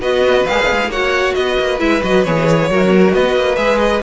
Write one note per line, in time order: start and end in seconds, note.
0.00 0.45 B3
0.00 0.46 F#4
0.00 0.89 B4
0.00 0.46 D#5
0.46 0.70 A#3
0.46 0.91 G#4
0.46 0.90 F5
0.70 0.86 G#3
0.86 1.31 A#3
0.86 1.78 F#4
0.86 1.34 C#5
0.86 1.34 F#5
1.34 1.57 B3
1.34 2.70 B4
1.34 1.78 D#5
1.59 1.80 A#3
1.78 2.02 G#3
1.78 2.00 E4
1.78 2.02 E5
2.01 2.25 F#3
2.01 2.24 F#4
2.01 2.23 D#5
2.23 2.69 E3
2.23 2.69 G#4
2.23 3.12 C#5
2.69 3.13 F#3
2.69 3.56 F#4
2.69 3.14 A#4
3.13 3.35 B3
3.13 4.02 B4
3.13 3.56 D#5
3.35 3.57 A#3
3.56 4.01 G#3
3.56 4.00 G#4
3.56 3.78 E5
3.78 4.00 D#5